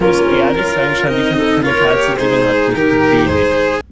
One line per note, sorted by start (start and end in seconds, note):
0.00 0.27 A#3
0.00 0.54 C#4
0.00 0.53 F4
0.00 1.09 A#4
0.28 0.55 C4
0.55 1.07 C#4
0.55 1.08 F4
0.55 1.36 A#4
1.07 1.62 C4
1.07 1.62 D#4
1.07 1.64 D#5
1.36 1.63 A4
1.62 2.17 A#3
1.62 1.89 F4
1.62 2.17 A#4
1.62 2.16 C#5
1.89 2.16 G4
2.16 2.73 G#3
2.16 3.81 D#4
2.16 2.73 G#4
2.16 2.71 C5
2.74 3.27 D#3
2.74 3.29 G4
2.74 3.25 A#4
3.25 3.81 G#3
3.25 3.81 G#4
3.25 3.80 C5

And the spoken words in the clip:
muss ehrlich sagen, Shan, die Ka- Kamikaze-Diebin hat mich wenig